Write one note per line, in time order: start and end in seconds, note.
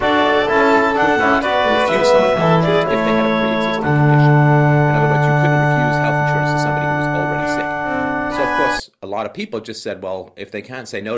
0.00 0.48 D4
0.00 0.47 F#4
0.00 1.40 A4
0.00 0.49 D5
0.47 0.96 C#4
0.47 0.94 E4
0.47 0.96 A5
0.94 1.18 D4
0.94 1.19 D4
0.94 1.42 F#5
1.19 1.42 C#4
1.19 1.44 E4
1.40 1.64 B3
1.40 1.91 F#4
1.40 2.35 B4
1.40 1.87 D5
1.64 1.88 A3
1.87 2.15 G#3
1.87 2.38 B3
1.87 2.58 E5
2.15 2.37 F#3
2.37 2.85 E3
2.37 3.81 E4
2.37 2.63 A4
2.62 2.87 G#4
2.62 2.85 D5
2.86 3.83 A3
2.86 8.30 A4
2.86 3.81 C#5
3.82 7.38 D3
3.82 8.80 D4
3.82 8.34 F#5
7.38 7.84 D4
7.84 8.32 C4
8.30 8.79 B3
8.30 8.78 B4
8.30 8.80 G#5